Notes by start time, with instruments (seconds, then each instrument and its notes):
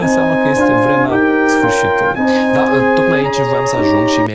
0.00 tuba C4, trombone D#4, horn C5, trumpet G#5
0.55 tuba D4, trombone F4
1.08 tuba D#4, trombone G4, horn A#4, trumpet G5
1.62 tuba C#4, trombone F4
2.15 tuba C4, trombone D#4, horn C5, trumpet G#5
2.69 trombone G#4
3.21 tuba C#4, horn C#5, trumpet A#5
3.76 tuba D#4, trombone G4